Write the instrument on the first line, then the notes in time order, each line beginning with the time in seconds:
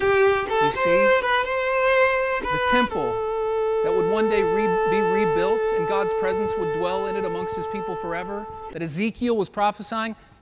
violin
0.00 G4
0.49 A4
0.75 C5
1.21 B4
1.44 C5
2.43 B4
2.89 A4